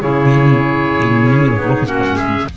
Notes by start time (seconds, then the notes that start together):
0.00 C#3 E4 G#4 C#5
1.24 C#4
1.56 B3 D#4
1.86 A#3 C#4 F#4 F#5
2.15 G#3 G#4 E5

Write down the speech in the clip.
vienen en números rojos para los músicos.